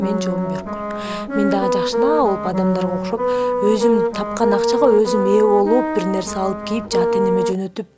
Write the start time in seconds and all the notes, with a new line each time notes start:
0.00 F#3
0.65 G#3
1.27 C#4
1.58 B3
1.91 A#3
2.22 G#3
2.52 F#3
3.16 B3
3.78 A#3
4.12 G#3
4.39 A#3
5.03 B3
5.63 D#4
6.25 G#3
6.91 A#3